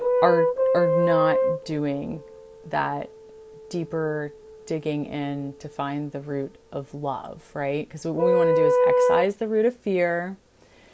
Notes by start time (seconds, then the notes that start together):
0.00 B4
0.56 C5
1.62 A4
8.16 B4